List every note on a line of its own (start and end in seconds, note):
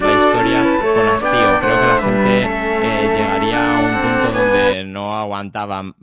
0.00 0.36 D4
0.00 0.40 F#4
0.00 0.62 A4
0.00 0.36 D5
0.36 0.77 C#4
0.36 0.80 E4
0.36 1.17 A5
0.62 0.83 B4
0.80 1.21 A3
0.80 1.20 A4
0.80 1.21 C#5
1.20 1.61 B3
1.20 2.40 D4
1.20 1.61 D5
1.20 1.61 G5
1.61 2.01 A3
1.61 2.00 C5
1.61 1.98 F#5
1.98 2.42 G3
1.98 2.41 B4
1.98 3.49 E5
2.40 3.53 A3
2.40 3.49 C#4
2.40 4.33 A4
3.49 4.70 D4
3.49 3.93 D4
3.49 4.31 F#5
3.93 4.33 C4
4.32 4.73 B3
4.32 4.73 B4
4.32 4.72 G#5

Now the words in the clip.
la historia con hastío. Creo que la gente eh, llegaría a un punto donde no aguantaba